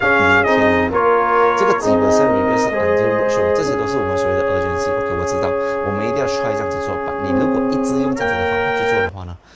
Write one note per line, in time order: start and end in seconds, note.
0.00 0.46 C#4
0.00 0.47 C#4
0.00 0.91 G#4
0.00 0.43 F5
0.43 0.91 C4
0.43 0.91 D#4
0.43 0.89 D#5
0.91 1.82 A#3
0.91 1.80 F4
0.91 1.80 A#4
0.91 1.84 C#5
1.80 2.70 C4
1.80 2.71 D#4
1.80 2.25 G#4
1.80 3.65 D#5
2.25 2.71 A#4
2.70 3.60 G#3
2.70 8.15 G#4
2.70 3.64 C5
3.64 7.27 C#4
3.64 9.09 C#5
3.64 8.18 F5
7.27 8.17 C4
8.15 9.08 A#3
8.15 9.06 A#4
8.15 9.09 G5